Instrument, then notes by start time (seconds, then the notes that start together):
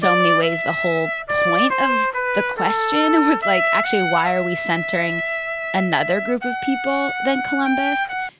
trumpet
0.01 D5
0.42 E5
1.27 D5
1.70 C5
2.13 B4
2.56 A4
3.41 E5
3.84 F#5
4.25 E5
6.40 F#5
7.65 G5
8.09 F#5